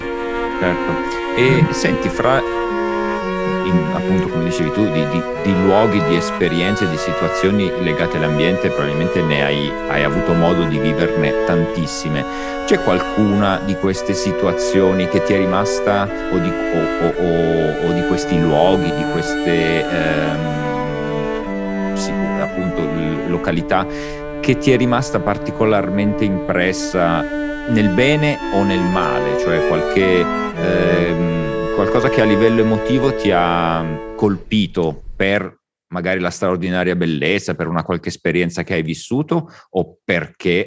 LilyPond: <<
  \new Staff \with { instrumentName = "violin" } { \time 4/4 \tempo 4 = 56 ais'2 cis''2 | dis''4 e''4 fis''8 e''8 dis''4~ | dis''4 e''4 cis''4 fis''4~ | fis''4 d''2 e''4 |
fis''1 | e''2 fis''2~ | fis''2 a''4. gis''16 fis''16 | e''8 d''8 cis''2. | }
  \new Staff \with { instrumentName = "violin" } { \time 4/4 f'2 ais'2 | b'2 cis''4 b'4~ | b'2 a'4 cis''4~ | cis''4 b'2 a'4~ |
a'2. b'4~ | b'4 a'2.~ | a'2. d''4 | e''8 gis'8 a'2. | }
  \new Staff \with { instrumentName = "viola" } { \time 4/4 cis'2 f'4 fis'4~ | fis'4 gis'4 fis'2~ | fis'4 e'2 cis'4~ | cis'4 fis'4 g'4 e'4 |
d'1~ | d'4 cis'4 d'2~ | d'2~ d'8 e'8 fis'4 | b8 e'2.~ e'8 | }
  \new Staff \with { instrumentName = "cello" } { \time 4/4 ais8 c'8 cis'8 c'8 ais8 gis8 fis4 | b4 ais8 gis8 ais4 b4 | a4 gis4 a4 ais4~ | ais4 b2 cis'4 |
d'4 d4 d'8 cis'8 b8 a8 | g4 a4 d2~ | d4 d'4. cis'8 b8 a8 | gis8 e8 a2. | }
>>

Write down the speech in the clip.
Certo. E mm. senti, fra in, appunto, come dicevi tu, di, di, di, luoghi, di esperienze, di situazioni legate all'ambiente, probabilmente ne hai, hai, avuto modo di viverne tantissime. C'è qualcuna di queste situazioni che ti è rimasta, o di, o, o, o di questi luoghi, di queste ehm, sì, appunto località, che ti è rimasta particolarmente impressa nel bene o nel male, cioè qualche, ehm, qualcosa che a livello emotivo ti ha colpito per magari la straordinaria bellezza, per una qualche esperienza che hai vissuto o perché